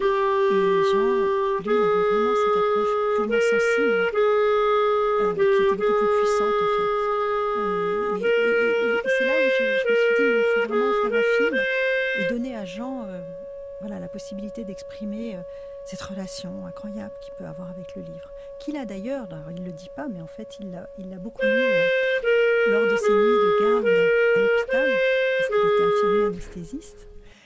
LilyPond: \new Staff \with { instrumentName = "clarinet" } { \time 4/4 \tempo 4 = 73 g'2 gis'2 | ais'4 gis'4. g'8 gis'4~ | gis'2 ais'4 c''4 | ais'4 gis'8 ais'8 c''4 cis''4~ |
cis''1~ | cis''1~ | cis''2 c''4 ais'4 | gis'4 ais'4 c''4 gis'4 | }